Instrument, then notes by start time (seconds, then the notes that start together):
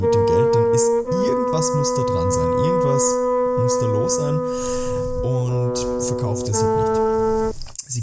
bassoon
0.00 A#3
1.03 B3
5.46 B2
6.51 A3